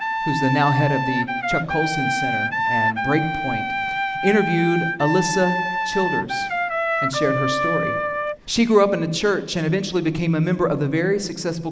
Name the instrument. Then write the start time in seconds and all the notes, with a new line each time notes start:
trumpet
0.00 A5
1.27 G5
1.42 F5
1.68 G5
2.51 A5
2.95 G5
4.99 A5
6.28 G5
6.50 F5
6.69 E5
7.13 D5